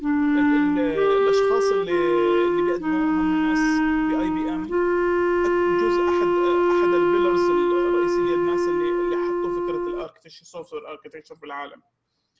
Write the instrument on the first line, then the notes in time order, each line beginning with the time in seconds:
clarinet
0.00 D4
0.93 G4
1.87 F4
2.79 D#4
4.68 F4